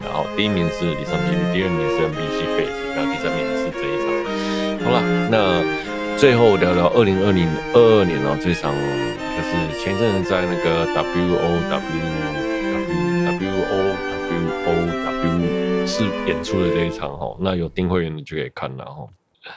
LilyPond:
<<
  \new Staff \with { instrumentName = "violin" } { \time 4/4 \tempo 4 = 113 dis''2 f''8 dis''8 cis''4 | dis''4 f''2 cis''4 | dis''4 f''4 g''4 f''4~ | f''4 g''2. |
gis''16 ais''4 a''4 ais''4 a''8.~ | a''4~ a''16 g''2~ g''8.~ | g''16 a''4 g''2 f''8. | e''4 d''2 c''4 | }
  \new Staff \with { instrumentName = "violin" } { \time 4/4 c''2. ais'4 | gis'4. ais'8 c''4 ais'4~ | ais'4 gis'4 g'4 c''4 | ais'1~ |
ais'4~ ais'16 dis''4 d''4 c''8.~ | c''16 d''2 c''4.~ c''16~ | c''4~ c''16 d''4 g'4.~ g'16~ | g'4 a'4 b'4 a'4 | }
  \new Staff \with { instrumentName = "viola" } { \time 4/4 gis'2 a'4 f'4 | dis'4 cis'4 c'4 f'4 | dis'4 d'4 dis'2 | d'4 dis'2.~ |
dis'16 f'4 dis'4 f'4.~ f'16~ | f'2~ f'16 e'8 d'8 e'8.~ | e'16 f'4 d'2~ d'8. | c'2 b4 e'4 | }
  \new Staff \with { instrumentName = "cello" } { \time 4/4 gis2 f4 ais4 | c'4 cis'4 a4 ais8 gis8 | g4 f4 dis4 gis4 | ais4 dis2 dis'4~ |
dis'16 d'4 c'4 ais4 f'8 e'16~ | e'16 d'8 c'8 ais8 g8 c'8 ais8 a8 g16~ | g16 f4 b2~ b8. | c'4 fis4 gis4 a4 | }
>>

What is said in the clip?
然后第一名是李尚 TV，第二名是 MBC Face，那第三名是这一场。好了，那。最后聊聊二零二零二二年哦，这场就是前阵子在那个 W O W W W O W O W 是演出的这一场哈，那有订会员的就可以看了哈。